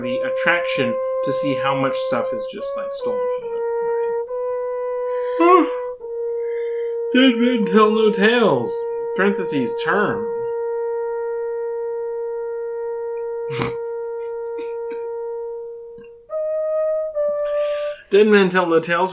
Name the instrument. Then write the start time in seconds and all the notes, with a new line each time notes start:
horn
0.00 C5
2.57 C#5
3.00 B4
3.42 A#4
4.27 B4
6.00 A#4
16.29 D#5
17.14 D5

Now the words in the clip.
the attraction to see how much stuff is just like stolen from the ride. Dead men tell no tales. Parentheses term. Dead men tell no tales